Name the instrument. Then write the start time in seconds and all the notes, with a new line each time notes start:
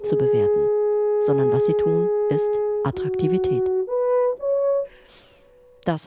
horn
0.00 G#4
2.93 F#4
3.88 B4
4.39 C#5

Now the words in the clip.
zu bewerten, sondern was sie tun, ist Attraktivität. Das